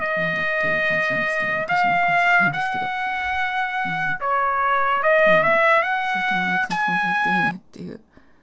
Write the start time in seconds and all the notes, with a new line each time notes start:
0.00 D#5
1.68 F5
2.53 F#5
4.20 C#5
5.02 D#5
5.43 E5
5.82 F#5
6.69 G#5